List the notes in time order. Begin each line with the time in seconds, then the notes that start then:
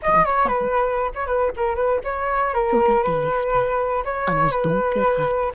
0.02 D#5
0.25 C#5
0.48 B4
1.14 C#5
1.26 B4
1.56 A#4
1.75 B4
2.04 C#5
2.53 A#4
3.03 B4
4.04 C#5
4.51 B4